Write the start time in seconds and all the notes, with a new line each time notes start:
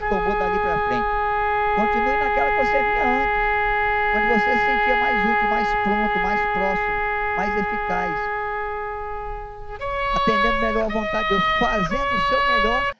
0.00 G#4
9.79 C#5
10.89 D#5
11.90 C#5